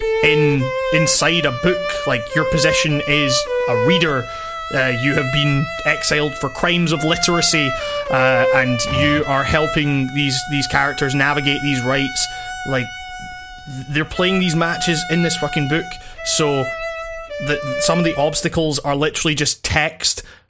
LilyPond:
\new Staff \with { instrumentName = "violin" } { \time 4/4 \tempo 4 = 104 a'4 c''4 d''2 | c''4 d''4 b'4 e''4~ | e''1 | f''4 e''8 d''8 c''4 d''4 |
e''4 fis''2.~ | fis''1~ | fis''8 e''8 fis''2. | e''2 d''2 | }